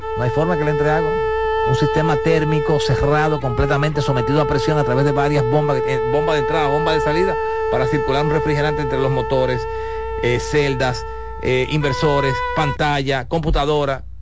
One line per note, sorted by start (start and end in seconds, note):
0.00 3.42 A4
3.42 3.91 G#4
3.93 11.80 A4
11.80 12.77 B4